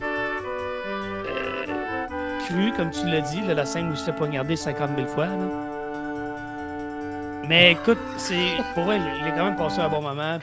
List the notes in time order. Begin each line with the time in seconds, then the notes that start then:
0.00 D4 F#4 A4 D5
0.43 B3 B4
0.83 G3 G4
1.25 C4 C5 E5
1.45 B4
1.64 D4 F#4 A4 F#5
1.85 C4 E4
2.07 B3 D4 B4 G5
2.49 C#4 E4 A4
2.91 D4 F#5
3.31 A3 C#4 E5
4.57 D3 D4 F#5
7.51 D4
7.89 C4 A5
8.32 B3 B4 G5
8.75 C#4 E4 A4
9.16 D4 F#5
9.55 G3 B4 G5